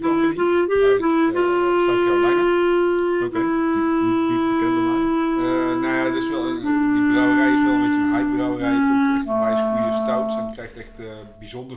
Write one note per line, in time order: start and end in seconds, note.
0.00 0.33 E4
0.35 0.67 F4
0.67 0.99 G4
0.99 1.32 E4
1.32 3.30 F4
3.31 6.61 E4
6.61 8.58 D4
8.58 9.24 C#4
9.24 10.56 A3